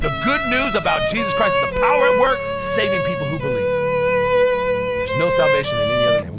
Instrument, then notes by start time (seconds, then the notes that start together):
violin
0.01 E5
0.83 D#5
1.16 C#5
1.71 B4
2.28 C#5
3.39 B4
5.06 C5
5.63 D5